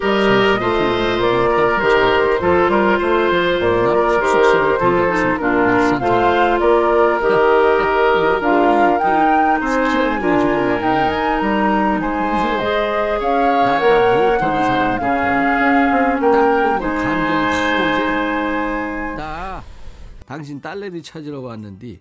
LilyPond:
<<
  \new Staff \with { instrumentName = "flute" } { \time 4/4 \tempo 4 = 100 dis''2 d''4 c''4~ | c''2 d''4 c''4~ | c''4 ais'4 f''4 d''4 | dis''2 f''4 g''4 |
gis''2 g''8 gis''8 ais''4 | gis''4 dis''4 f''4 fis''4~ | fis''4 f''2 g''4 | gis''1 | }
  \new Staff \with { instrumentName = "oboe" } { \time 4/4 ais'4 c''4. ais'4. | a'8 ais'8 c''4. ais'4. | a'4 f'4 c''4 ais'4~ | ais'1 |
c''4 ais'2. | c''2 cis''2 | c''4 gis'2 ais'4 | c''1 | }
  \new Staff \with { instrumentName = "clarinet" } { \time 4/4 g'4 f'2 g'4 | f'2. g'4 | f'8 dis'8 d'4 f'2 | g'2 f'4 dis'4~ |
dis'4 f'4 dis'2~ | dis'4 gis'2 ais'4 | dis'4 cis'2. | dis'1 | }
  \new Staff \with { instrumentName = "bassoon" } { \time 4/4 g4 a4 ais4 dis4 | f8 g8 a8 f8 ais4 dis4 | f4 ais,4 a4 ais4 | dis2 d'4 dis'4 |
c'4 d'4 dis'4 g4 | gis2 cis'4 ais4 | gis4 cis4 cis'8 c'8 ais4 | gis1 | }
>>